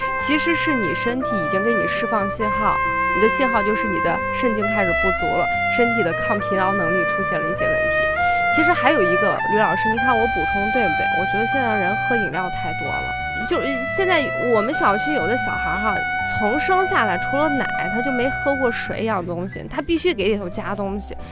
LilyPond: \new Staff \with { instrumentName = "trumpet" } { \time 4/4 \tempo 4 = 101 c''2 d''2 | c''2.~ c''8. e''16~ | e''8. f''4. dis''8 d''4~ d''16~ | d''8. dis''4 f''4 d''4 a''16~ |
a''8. g''2.~ g''16~ | g''8. fis''2 e''4~ e''16~ | e''8. fis''2.~ fis''16~ | fis''1 | }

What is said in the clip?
其实是你身体已经给你释放信号，你的信号就是你的肾精开始不足了，身体的抗疲劳能力出现了一些问题。其实还有一个，吕老师，你看我补充对不对？我觉得现在人喝饮料太多了，就是现在我们小区有的小孩哈，从生下来除了奶，他就没喝过水一样东西，他必须给里头加东西。